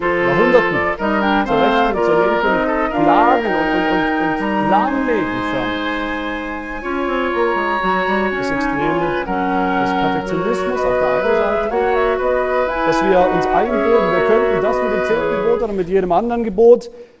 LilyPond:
<<
  \new Staff \with { instrumentName = "flute" } { \time 4/4 \tempo 4 = 123 c''4. d''8 dis''8 g''8 f''4 | d''4 dis''4 f''4 g''4~ | g''4 ais''4 gis''2~ | gis''2. ais''4~ |
ais''4 gis''2 fis''4~ | fis''4 cis''4 dis''4 e''4 | fis''8 e''8 dis''4 gis''4 fis''4 | e''2 dis''4 cis''4 | }
  \new Staff \with { instrumentName = "oboe" } { \time 4/4 a'2 ais'4 c''4 | ais'4. a'8 ais'2~ | ais'2 c''2~ | c''2 cis''2~ |
cis''2~ cis''8 b'8 ais'4~ | ais'2 b'2 | cis''4 b'2. | cis''2 b'2 | }
  \new Staff \with { instrumentName = "clarinet" } { \time 4/4 f'2 dis'8 d'8 c'4 | f'4 dis'4 f'4 dis'4~ | dis'1~ | dis'2 f'2 |
fis'4. dis'8 f'4 cis'4~ | cis'4 fis'2 gis'4 | fis'2 e'4 fis'4 | gis'4 fis'2 gis'4 | }
  \new Staff \with { instrumentName = "bassoon" } { \time 4/4 f2 g4 a4 | ais4 c'4 d'4 dis'4~ | dis'4 g4 gis2~ | gis2 cis'8 c'8 ais8 gis8 |
fis8 g8 cis'4 cis4 fis4~ | fis2 b4 ais8 gis8 | ais4 b4 e'4 dis'4 | cis'8 b8 ais4 b4 e4 | }
>>